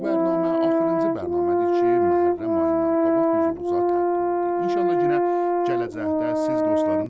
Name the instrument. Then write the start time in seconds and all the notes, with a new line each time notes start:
horn
0.00 E4
1.21 F4
2.37 E4
3.56 F4
5.91 D#4